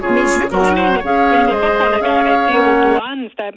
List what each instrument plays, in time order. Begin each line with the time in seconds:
0.00 bassoon C#3, clarinet F4, oboe G#4, flute C#5
0.49 bassoon F#3, clarinet F#4, oboe A#4, flute F#5
0.76 oboe C5
0.98 bassoon C#4, clarinet G#4, oboe C#5
1.04 flute F5
1.49 bassoon G#3, oboe C5, flute D#5
2.00 bassoon C#4, oboe C#5, flute F5
2.50 bassoon A#3, clarinet C#4, flute F#5